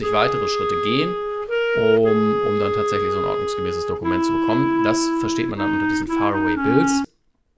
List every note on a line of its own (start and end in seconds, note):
0.01 1.48 G#4
1.48 1.98 A#4
2.02 4.01 G#4
4.01 5.53 E4
5.55 6.05 D#4
6.06 6.31 E4
6.31 6.55 D#4
6.55 7.05 C#4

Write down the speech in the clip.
ich weitere Schritte gehen um, um dann tatsächlich so ein ordnungsgemäßes Dokument zu bekommen. Das versteht man dann unter diesen Faraway Bills.